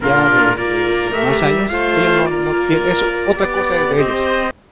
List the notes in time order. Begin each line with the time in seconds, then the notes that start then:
0.00 A#2 D4 F4 A#4
0.56 A#3 F4 A#4 D5
1.11 A3 G4 E5
1.42 G3
1.68 A3 F4 C5 F5
2.25 A#3 A#4 D5
3.35 B3 G4 D5
3.96 C4 C5 D#5